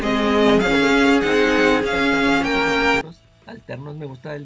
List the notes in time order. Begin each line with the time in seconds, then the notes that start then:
0.00 G#3 C4 G#4 D#5
0.59 C#4 F5
1.20 C4 D#4 F#5
1.82 C#4 F5
2.41 A#3 A#4 G5